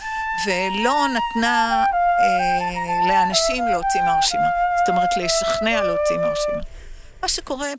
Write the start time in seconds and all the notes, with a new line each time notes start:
0.00 A5
0.48 A#5
1.43 A5
1.69 G5
1.92 F5
2.38 G5
2.59 A5
2.74 A#5
2.86 A5
3.31 E5
3.56 F5
3.80 G5
4.29 F5
5.21 E5
5.70 D5